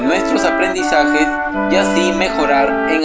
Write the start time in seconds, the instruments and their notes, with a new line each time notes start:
0.00 bassoon C#4, clarinet E4, oboe A4, flute E5
0.36 oboe G4
0.75 clarinet D4, bassoon D4, oboe F#4, flute F#5
1.52 bassoon G3, oboe B4, flute E5
2.25 bassoon A3, clarinet C#4, oboe A4
2.66 oboe G4